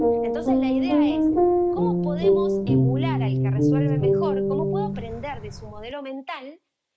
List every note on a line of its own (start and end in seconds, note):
0.00 0.45 A#3
0.45 0.89 C4
0.89 1.09 D4
1.09 1.31 D#4
1.36 1.76 F4
1.76 2.20 F3
2.21 2.66 G3
2.67 3.56 C3
3.56 4.01 D3
4.01 4.91 G3